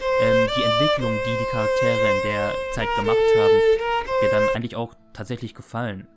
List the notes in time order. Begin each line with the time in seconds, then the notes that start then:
0.00 C5
0.48 D5
0.99 C5
2.79 A#4
3.04 A4
3.78 A#4
4.07 C5